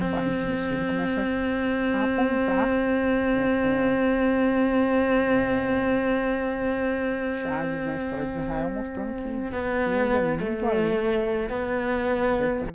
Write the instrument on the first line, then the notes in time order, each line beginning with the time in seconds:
cello
0.00 C4
9.51 B3
10.39 A3
11.49 B3